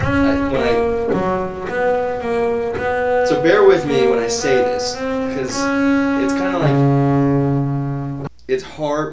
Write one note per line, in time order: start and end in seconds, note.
0.00 0.54 C#4
0.55 1.10 A#3
1.13 1.68 F#3
1.68 2.20 B3
2.20 2.75 A#3
2.76 3.86 B3
3.86 4.40 A#3
4.40 4.94 B3
4.94 5.49 C4
5.51 6.61 C#4
6.61 8.26 C#3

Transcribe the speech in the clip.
I when I. So bear with me when I say this, because it's kind of like. It's hard.